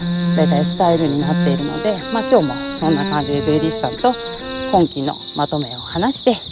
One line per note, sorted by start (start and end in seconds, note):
0.00 0.78 F3
0.78 1.18 A#2
1.19 1.59 F3
1.59 1.99 A#3
2.01 2.41 C4
2.41 2.81 C#4
2.81 3.18 G3
3.18 3.98 A3
3.99 4.39 A#3
4.40 4.80 C4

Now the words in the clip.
大体スタイルになっているので、まあ、今日もそんな感じで税理士さんと今期のまとめを話して